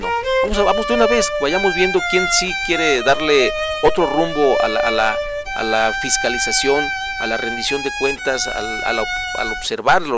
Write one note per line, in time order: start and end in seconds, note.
0.01 0.23 A#4
0.23 0.48 C5
0.53 1.47 D5
1.47 1.96 G5
1.96 2.46 F5
2.48 2.72 G5
2.72 2.97 F5
2.98 3.97 D#5
3.99 5.45 D5
5.45 7.67 G5
7.67 8.17 G#5
8.17 9.66 F#5